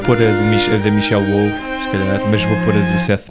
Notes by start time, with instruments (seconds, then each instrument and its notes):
0.00 cello D4, viola F4, violin A#4 F5
0.78 cello D#4, viola D#4, violin G5
1.57 cello C4, violin C5
2.34 cello F3, violin G#5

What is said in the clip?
pôr a, do, a da Michelle Wolf, se calhar, mas vou pôr a do Seth